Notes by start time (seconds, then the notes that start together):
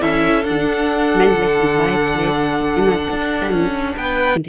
0.00 C#4 E4 A4 E5
0.44 D4 F#5
1.32 D3
3.09 D4
3.51 C#4
3.96 B3 B4 G5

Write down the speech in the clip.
eins und männlich und weiblich immer zu trennen, finde